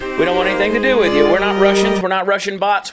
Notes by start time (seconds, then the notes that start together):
0.00 C4 D#4 G4 C5
0.33 A#3
0.67 G#3 G#4
1.02 F4 D5
1.34 G3 G4 A#4 D#5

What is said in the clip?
We don't want anything to do with you. We're not Russians. We're not Russian bots.